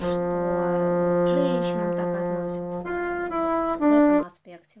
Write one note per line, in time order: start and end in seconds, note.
0.00 2.84 F3
2.84 3.29 F4
3.29 3.77 E4
3.79 4.23 D4